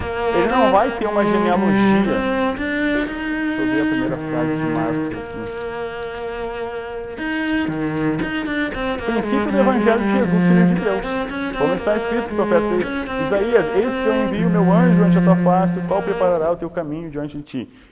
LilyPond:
\new Staff \with { instrumentName = "cello" } { \time 4/4 \tempo 4 = 117 ais4 c'8 ais8 gis4 g4 | c'4 d'4 dis'2 | dis2 ais2~ | ais2 dis'4 dis4 |
dis'8 d'8 c'8 ais8 gis8 g8 gis8 g8 | f4 ais8 c'8 cis'8 c'8 ais4 | gis4 cis'8 c'8 ais4 c'4 | f2. ais4 | }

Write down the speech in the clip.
Ele não vai ter uma genealogia. Deixa eu ver a primeira frase de Marcos aqui. Princípio do Evangelho de Jesus, Filho de Deus. Como está escrito profeta Isaías: Eis que eu envio o meu anjo ante a tua face, o qual preparará o teu caminho diante de ti.